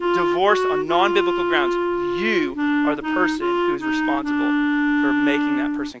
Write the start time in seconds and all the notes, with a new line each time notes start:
0.00 F4
0.44 F#4
0.85 F4
2.54 D4
3.00 D#4
3.38 F4
3.78 D#4
4.22 D4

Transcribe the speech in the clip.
divorced on non biblical grounds, you are the person who is responsible for making that person